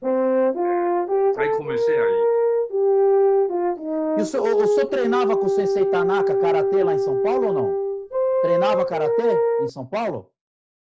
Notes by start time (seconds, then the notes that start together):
0.02 C4
0.54 F4
1.07 G4
1.36 A4
1.64 A#4
2.70 G4
3.49 F4
3.76 D#4
4.34 G#4
4.88 G4
8.11 C5
8.92 A#4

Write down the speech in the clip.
é, aí comecei aí. E o senhor, o senhor treinava com o Sensei Tanaka Karatê lá em São Paulo ou não? Treinava Karatê em São Paulo?